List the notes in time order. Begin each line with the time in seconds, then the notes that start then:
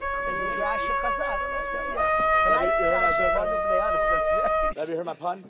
0.00 C#5
1.96 D#5
2.58 E5
3.42 D#5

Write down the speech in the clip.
there's a drash of Chazal. I don't know if that. Yeah, it's a nice you pshat. joke, Shabbat Rabbi? Bnei Adam. It's a very- Have you heard my pun?